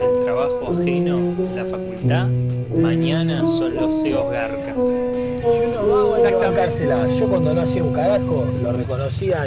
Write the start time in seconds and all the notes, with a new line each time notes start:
0.00 B3
0.68 F3
1.35 F#3
2.02 B2
2.73 E3
3.37 E4
3.75 D#4
4.10 C#4
4.75 B3
5.42 A#3
5.81 G#3
6.14 A#3
6.81 B3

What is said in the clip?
del trabajo ajeno de la facultad, mañana son los CEOs garcas. Si uno vago hay que bancársela. Yo cuando no hacía un carajo lo reconocía